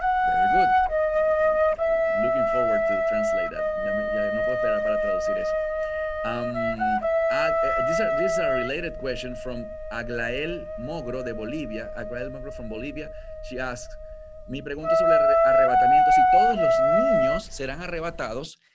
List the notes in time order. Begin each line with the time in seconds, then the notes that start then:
0.00 F#5
0.88 D#5
1.77 E5
3.50 D#5
6.53 E5
6.77 F#5
7.00 E5
8.68 D#5
14.82 E5
15.67 F#5
16.55 E5